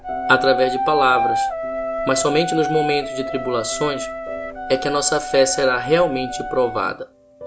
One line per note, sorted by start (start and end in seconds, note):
0.00 0.74 F#5
0.74 1.50 G5
1.50 2.24 E5
2.24 3.00 F#5
3.00 4.52 E5
4.53 6.81 F#5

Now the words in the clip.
através de palavras, mas somente nos momentos de tribulações é que a nossa fé será realmente provada.